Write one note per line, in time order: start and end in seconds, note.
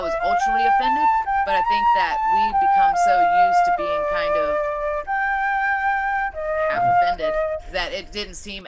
0.00 0.19 E5
0.19 0.39 F5
0.39 0.81 G5
0.81 1.24 A5
1.25 1.46 G5
1.47 1.64 A5
1.64 2.06 A#5
2.09 2.51 A5
2.51 2.93 G5
2.93 3.77 F5
3.77 5.03 D5
5.06 6.33 G5
6.33 6.73 D#5
6.73 7.16 F5
7.19 7.61 D#5